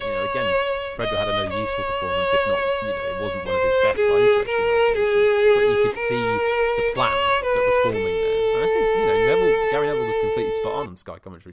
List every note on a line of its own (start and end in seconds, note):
0.00 0.98 C#5
1.00 1.49 D#5
1.50 3.45 C#5
3.45 3.95 C5
3.96 4.45 G#4
4.46 4.94 A#4
4.94 5.93 G#4
5.95 6.94 A#4
6.96 7.42 C#5
7.42 7.92 B4
7.93 10.86 A4